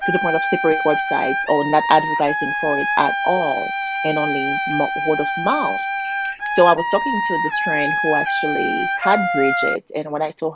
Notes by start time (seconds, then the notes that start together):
0.00 G5
1.46 A#5
2.26 G#5
2.99 G5
6.38 G#5
6.77 A#5
7.50 G#5
8.25 G5
9.01 F5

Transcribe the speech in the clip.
To the point of separate websites or not advertising for it at all, and only word of mouth. So I was talking to this friend who actually had Bridget, and when I told